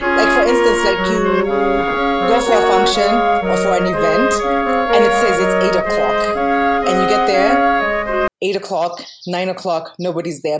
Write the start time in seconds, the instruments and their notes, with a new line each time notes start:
0.00 bassoon C#4, clarinet F4, oboe G#4, flute C#5
0.46 bassoon A#3, oboe A#4
0.97 bassoon F#3, clarinet F#4
1.24 oboe C5
1.43 bassoon C#3, clarinet G#4, oboe C#5, flute F5
1.93 bassoon C#4
2.21 bassoon C4
2.44 bassoon A#3, clarinet F#4, flute F#5
2.91 bassoon G#3, clarinet G#4, flute F5
3.41 bassoon F#3, clarinet A#4, flute D#5
3.91 bassoon G#3, clarinet G#4, oboe C5
4.38 bassoon C#4, oboe C#5, flute F5
4.64 bassoon C4
4.85 bassoon A#3, clarinet A#4
5.11 bassoon G#3
5.37 bassoon F#3, flute D#5
5.84 bassoon G#3, clarinet G#4, oboe C5
6.34 bassoon C#4, oboe C#5, flute F5
6.81 bassoon C4, oboe D#5, flute F#5
7.31 bassoon C#4, oboe C#5, flute F5
7.80 bassoon G#3, flute D#5
8.05 clarinet F#4, oboe C5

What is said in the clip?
like for instance, like you go for a function or for an event and it says it's eight o'clock and you get there eight o'clock, nine o'clock, nobody's there.